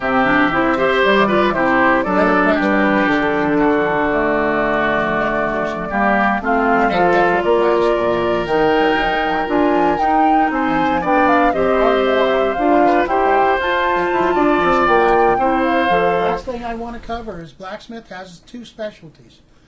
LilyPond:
<<
  \new Staff \with { instrumentName = "flute" } { \time 4/4 \tempo 4 = 117 e''2 d''4 c''4 | d''4 b'4 a'2 | d''1~ | d''8 f''2 d''4.~ |
d''8 g''2 gis''4 g''8~ | g''8 gis''4 g''8 f''8 dis''4 e''8~ | e''8 f''4 g''4 a''4.~ | a''4 g''4. f''4. | }
  \new Staff \with { instrumentName = "oboe" } { \time 4/4 g'4. c''4 b'8 g'4 | a'4 g'2 fis'4~ | fis'2.~ fis'8 g'8~ | g'8 f'4 a'4 ais'4.~ |
ais'1~ | ais'8 c''4 d''4 c''4.~ | c''4 b'8 c''2~ c''8 | d''2 c''2 | }
  \new Staff \with { instrumentName = "clarinet" } { \time 4/4 c'8 d'8 e'8 g'4 f'8 e'4 | d'1 | a2.~ a8 ais8~ | ais8 c'4 f'2~ f'8~ |
f'8 dis'2 f'4 dis'8~ | dis'4. d'4 g'4.~ | g'8 f'4 g'4 f'4.~ | f'2 e'4 a'4 | }
  \new Staff \with { instrumentName = "bassoon" } { \time 4/4 c4 c'4 g4 c4 | fis4 g4 d2~ | d2.~ d8 g8~ | g8 a4 f4 ais4 ais,8~ |
ais,8 dis4 dis'4 d'4 dis'8~ | dis'8 c'4 b4 c'4.~ | c'8 d'4 e'4 f'4 e'8 | d'8 c'8 ais4 c'4 f4 | }
>>